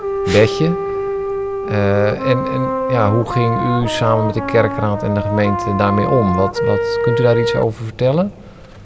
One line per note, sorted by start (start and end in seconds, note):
0.00 2.16 G4
2.16 3.25 C4
3.27 3.81 F4
3.83 4.34 D#4
4.34 4.89 C#4
4.89 5.43 D#4
5.43 6.53 F4
6.55 7.63 A#4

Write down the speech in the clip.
bedje. Eh, en en ja, hoe ging u samen met de kerkraad en de gemeente daarmee om? Wat, wat, kunt u daar iets over vertellen?